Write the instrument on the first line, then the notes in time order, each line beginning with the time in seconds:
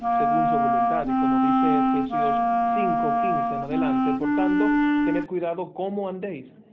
clarinet
0.00 A#3
1.04 C4
2.08 A#3
3.67 C4
4.19 D4